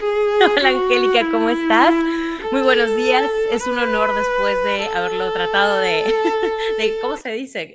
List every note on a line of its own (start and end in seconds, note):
0.00 0.60 G#4
0.61 1.19 F#4
1.19 2.39 E4
2.42 3.59 A4
3.59 4.77 B4
4.77 7.17 A4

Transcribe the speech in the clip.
Hola Angélica, ¿cómo estás? Muy buenos días. Es un honor después de haberlo tratado de, ¿cómo se dice?